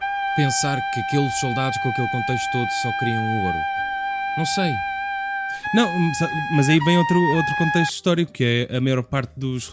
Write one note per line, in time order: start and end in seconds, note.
0.00 5.62 G5
5.62 6.75 G#5
6.79 7.35 A#5
7.35 7.89 G#5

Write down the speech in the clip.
pensar que aqueles soldados com aquele contexto todo só queriam o ouro? Não sei. Não, sa- mas aí vem outro, outro contexto histórico, que é a maior parte dos,